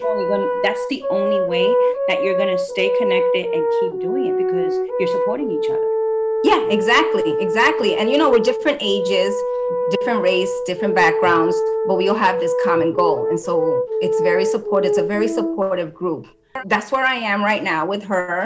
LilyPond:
\new Staff \with { instrumentName = "horn" } { \time 4/4 \tempo 4 = 123 b'2 cis''4 b'4 | cis''4. b'4. ais'4 | fis'2 b'4 a'4~ | a'1~ |
a'2 b'2~ | b'2 a'2~ | a'4 b'4. gis'8 a'8 b'8~ | b'8 a'4. gis'4 e'4 | }